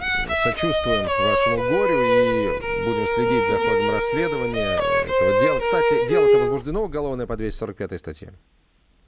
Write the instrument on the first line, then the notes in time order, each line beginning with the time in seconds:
violin
0.00 F#5
0.28 E5
0.57 D#5
1.06 C#5
1.56 B4
2.60 A#4
4.53 D#5
4.79 C#5
5.07 C5
5.59 A#4
6.08 G#4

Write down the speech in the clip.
сочувствуем вашему горю и будем следить за ходом расследования этого дела. Кстати, дело-то возбуждено уголовное по 245 статье?